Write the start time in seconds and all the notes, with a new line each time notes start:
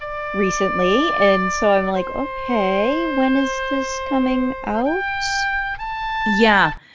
0.00 D5
1.94 C5
4.85 G5
5.78 A5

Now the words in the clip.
recently, and so I'm like, okay, when is this coming out? Yeah.